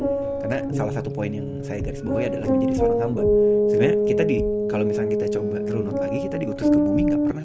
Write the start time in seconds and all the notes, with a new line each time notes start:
0.00 C#4
0.69 C#3
2.08 C#4
2.46 C4
2.78 A#3
3.16 G#3
5.90 C#4
6.62 D4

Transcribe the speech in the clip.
Karena salah satu poin yang saya garis bawahi adalah menjadi seorang hamba. Sebenarnya kita di kalau misalnya kita coba runut lagi, kita diutus ke bumi nggak pernah